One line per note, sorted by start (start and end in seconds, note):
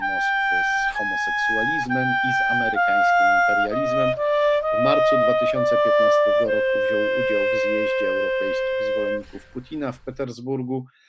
0.00 0.92 G5
0.93 1.85 G#5
1.88 2.74 G5
2.74 3.67 F5
3.69 4.15 D#5
4.16 4.62 D5
4.62 5.54 D#5
5.54 6.46 D5
6.46 9.23 C5